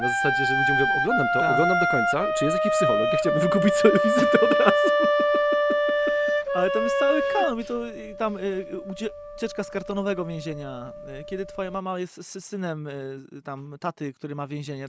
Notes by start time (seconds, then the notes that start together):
0.00 G5
1.08 F5
2.17 D#5
3.23 D5
6.45 C#5
7.52 D5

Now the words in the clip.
Na zasadzie, że ludzie mówią, oglądam to, Tak. oglądam do końca, czy jest jakiś psycholog? Ja chciałbym wykupić sobie wizytę od razu. Ale tam jest cały kanał i to i tam y, ucie- ucieczka z kartonowego więzienia, y, kiedy twoja mama jest sy- synem y, tam taty, który ma więzienie.